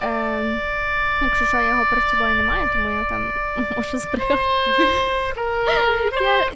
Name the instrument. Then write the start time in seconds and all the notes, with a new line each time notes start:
oboe
0.00 D5
4.18 C5
5.36 A#4
6.11 C5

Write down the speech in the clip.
Е, Якщо що, я його перед собою немає, тому я там можу збрехати. Я,